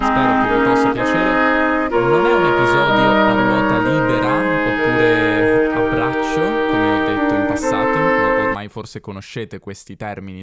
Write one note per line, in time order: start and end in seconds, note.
0.00 0.47 G#3
0.00 0.46 C4
0.00 0.95 D#4
0.00 0.94 G#4
0.47 0.95 A#3
0.47 0.95 C#4
0.95 1.91 C4
0.95 1.89 D#4
0.95 1.90 G#4
0.95 1.91 D#5
1.89 2.38 A#3
1.89 2.84 F4
1.89 4.26 A#4
1.89 2.86 C#5
2.38 2.86 G#3
2.86 3.82 G3
2.86 8.55 D#4
2.86 3.33 D#5
3.35 3.83 C#5
3.82 4.76 G#3
3.82 4.76 C5
4.26 5.69 G#4
4.76 6.67 D#3
4.76 7.61 A#4
5.70 7.61 G4
6.67 7.14 D#4
7.15 7.61 D4
7.61 8.55 C4
7.61 8.55 A4
7.61 8.55 C5